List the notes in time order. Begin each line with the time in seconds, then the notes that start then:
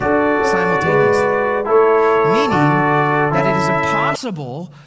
0.00 D4 F#4 A4 D5
0.40 C#4
0.85 G#3 B4
1.64 A3 E4 A4 C#5
2.48 D3 F#4 D5
3.31 C#4 E4 E5